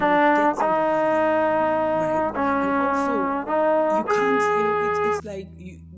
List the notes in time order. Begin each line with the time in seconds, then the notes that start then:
0.00 D4
0.61 D#4
2.35 C#4
3.46 D#4
4.07 G#4